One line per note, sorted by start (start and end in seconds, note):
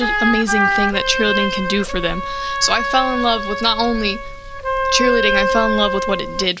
0.00 0.44 G#4
0.47 0.92 G4
0.92 1.85 C5
1.88 4.63 C#5
4.63 6.47 C5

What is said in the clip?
an amazing thing that cheerleading can do for them. So i fell in love with not only cheerleading, I fell in love with what it did